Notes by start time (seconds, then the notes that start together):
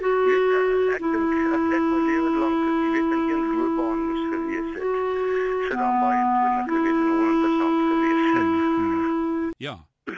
0.00 F#4
0.99 E4
4.77 F#4
5.71 B3
6.66 E4